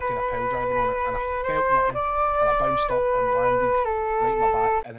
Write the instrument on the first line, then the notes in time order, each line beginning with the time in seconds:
flute
0.00 B4
1.43 C5
1.94 D5
2.89 B4
3.84 A4